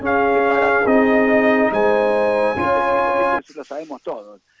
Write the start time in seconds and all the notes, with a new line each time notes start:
0.00 C#4 G#4 F5
0.85 C4 D#4 D#5
1.71 G#3 C5 G#5
2.56 C#4 F4 C#5